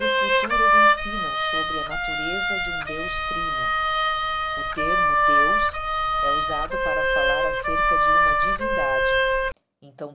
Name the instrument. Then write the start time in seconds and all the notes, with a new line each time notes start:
oboe
0.00 C5
0.48 D5
0.96 D#5
1.90 F5
2.85 D#5
4.76 D5
5.72 D#5
6.69 C5
7.63 D5
8.59 C5